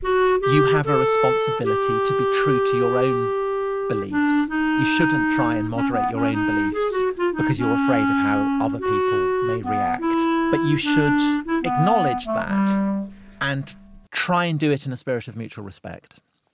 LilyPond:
\new Staff \with { instrumentName = "clarinet" } { \time 4/4 \tempo 4 = 147 fis'4 g'4 a'2 | g'1~ | g'2 d'4 dis'4~ | dis'2 cis'8 b8 cis'8 dis'8~ |
dis'8 gis'8 fis'8 f'8 dis'8 cis'4.~ | cis'4. fis'2 b8~ | b8 e'2 d'4. | e'8 b4. a8 g4. | }